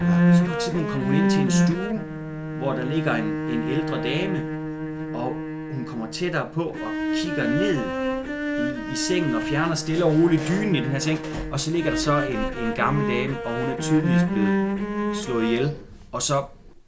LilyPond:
\new Staff \with { instrumentName = "cello" } { \time 4/4 \tempo 4 = 122 f4 ais8 gis8 g4 f8 ais8 | dis1~ | dis1~ | dis4.~ dis16 dis'4 d'4 c'16~ |
c'8. d'4 dis'2 dis16~ | dis1 | dis'8 d'8 c'8 ais8 gis4 ais4 | dis8 f8 g4 gis4 ais4 | }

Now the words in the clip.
Ja. Så på et tidspunkt kommer hun ind til en stue, hvor der ligger en, en ældre dame, og hun kommer tættere på og kigger ned i, i sengen og fjerner stille og roligt dynen i den her seng. Og så ligger der så en, en gammel dame, og hun er tydeligvis blevet slået ihjel. Og så